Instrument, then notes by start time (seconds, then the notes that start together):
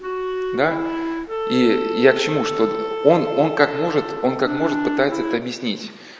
clarinet
0.00 F#4
0.62 E4
1.26 A4
4.44 D4
5.07 E4